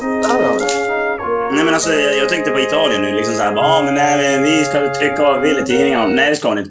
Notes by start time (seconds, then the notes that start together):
0.00 C4 D#4 G#4 D#5
0.59 C#4 F5
0.87 D#4
1.17 A#3 F4 A#4 C#5
1.51 G4
1.80 G#3 G#4 C5 D#5
3.60 C#3 C#5 F5
5.10 C#4
5.40 C4
5.68 A#3 A#4 F#5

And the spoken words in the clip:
Där har den. Nej men alltså jag, jag tänkte på Italien nu. Liksom såhär bara, ah, men nej, vi ska trycka vad vi vill i tidningarna. Nej det ska ni inte.